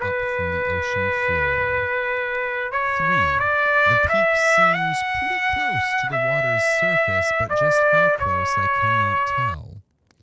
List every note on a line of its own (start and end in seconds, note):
0.00 2.71 B4
2.71 3.39 C#5
3.39 4.08 D5
4.08 4.74 E5
4.74 6.10 F#5
6.11 7.48 E5
7.49 8.17 D5
8.19 9.54 C#5